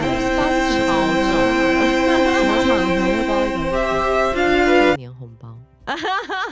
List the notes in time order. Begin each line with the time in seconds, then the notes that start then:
0.00 C4 E4 C5 G5
3.71 G4 E5
4.33 D4 F4 F5
4.66 B4